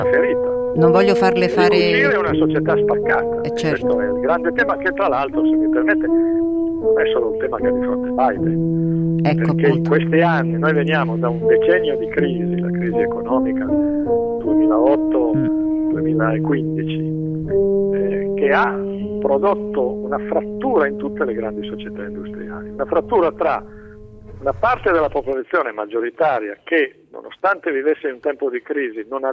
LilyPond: \new Staff \with { instrumentName = "tuba" } { \time 4/4 \tempo 4 = 79 b4 ais4 gis4 dis8 gis8 | ais4 b4 cis'4 dis'4 | e'4 a4 b4 e4~ | e2. a4 |
f4 ais8 c'8 d'8 ais8 dis'4~ | dis'4 dis2 g4~ | g4 gis2.~ | gis1 | }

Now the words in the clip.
una ferita. Non voglio farle fare. Ricucire una società spaccata. Eh certo. Questo è il grande tema che, tra l'altro, se mi permette, non è solo il tema che ha di fronte Biden. Ecco, perché appunto. in questi anni noi veniamo da un decennio di crisi, la crisi economica 2008-2015, mm. eh, che ha prodotto una frattura in tutte le grandi società industriali, una frattura tra una parte della popolazione maggioritaria che, nonostante vivesse in un tempo di crisi, non ha